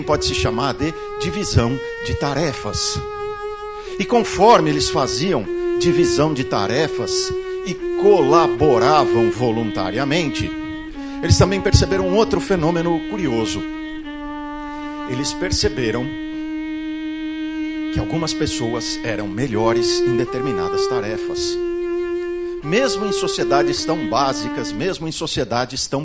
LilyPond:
\new Staff \with { instrumentName = "viola" } { \time 4/4 \tempo 4 = 77 fis'4 gis'4 ais'4 gis'4~ | gis'4 fis'2 f'4 | fis'2 f'4 fis'8 f'8 | dis'2 cis'2 |
dis'2 d'2 | dis'1~ | dis'4 f'4 g'4 f'4~ | f'4 g'4 f'8 dis'8 d'4 | }